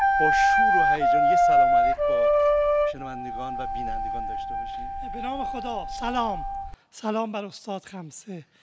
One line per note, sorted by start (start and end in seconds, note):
0.00 0.97 G5
0.99 1.96 F5
1.97 2.91 D5
2.91 6.74 G5